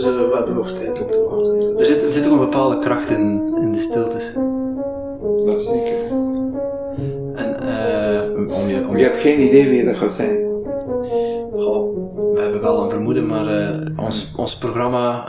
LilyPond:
\new Staff \with { instrumentName = "tuba" } { \time 4/4 \tempo 4 = 138 b4 fis4 b8 a8 gis4 | a4 d'2 dis'4 | e'4 ais4 c'4 cis'4 | gis4 ais4 c'4 cis'4 |
cis4 cis'8 c'8 ais8 gis4 cis'8 | c'8 ais4 gis4 fis4 gis8~ | gis8 cis'8 b8 ais4 gis4 fis8 | gis4 ais4 dis2 | }